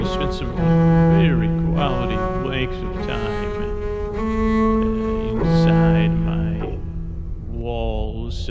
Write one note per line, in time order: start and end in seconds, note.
0.00 0.58 F#3
0.58 1.78 E3
1.78 2.98 F#3
2.98 4.17 G#3
4.17 5.37 A3
5.42 6.62 E3